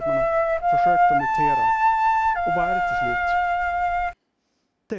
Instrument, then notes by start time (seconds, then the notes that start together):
flute
0.00 E5
0.61 F5
1.19 A5
2.35 F5